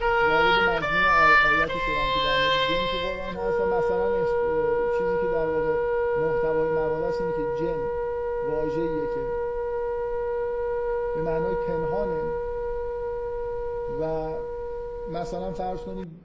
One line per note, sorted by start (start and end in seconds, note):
0.00 0.81 A#4
0.81 1.66 D5
1.68 3.35 C5
3.35 16.02 A#4